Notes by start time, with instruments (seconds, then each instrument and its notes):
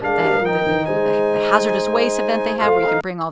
0.00 tuba G#3, trombone D4, horn A#4, trumpet F5
0.21 tuba G3
0.40 tuba F3, trombone D#4, trumpet G5
0.65 tuba D#3
0.85 tuba G#3, horn C5, trumpet G#5
2.58 tuba A3, trombone F4, trumpet F5
2.85 trombone D#4